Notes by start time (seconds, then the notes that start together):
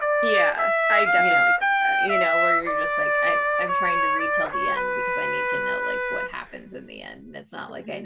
0.00 D5
0.58 E5
1.06 F5
1.60 G5
2.08 E5
2.65 D5
3.68 C#5
4.18 D5
4.51 C#5
4.75 B4